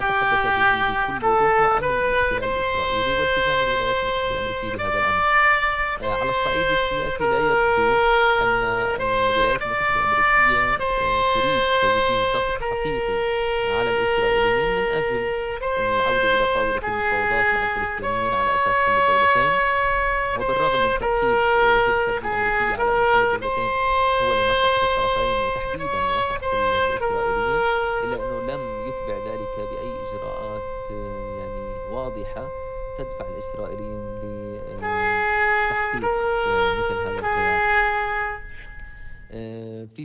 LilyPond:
\new Staff \with { instrumentName = "oboe" } { \time 4/4 \tempo 4 = 50 g'4 a'8 b'8 c''2 | d''4 c''4 ais'4. c''8 | d''4 c''4. ais'4.~ | ais'4 c''4 gis'4 cis''4~ |
cis''4 c''8 ais'4 gis'8 ais'8 c''8~ | c''4. cis''8 c''8 ais'4 c''8~ | c''1~ | c''4 gis'4 ais'4 gis'4 | }